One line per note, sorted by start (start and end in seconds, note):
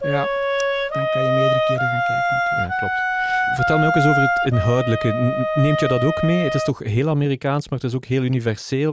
0.00 0.90 C#5
0.90 1.77 D#5
1.77 2.66 F5
2.68 3.57 F#5
3.57 4.47 F5
4.51 6.70 D#5